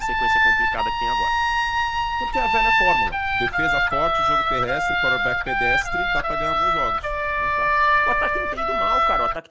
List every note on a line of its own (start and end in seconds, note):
0.00 0.78 A5
0.78 2.33 A#5
2.33 3.11 A5
3.12 3.51 G5
3.52 3.90 F5
3.90 4.66 E5
4.66 5.44 F5
5.45 5.84 G5
5.84 6.23 F5
6.23 7.01 E5
7.03 8.56 D5
8.56 9.34 E5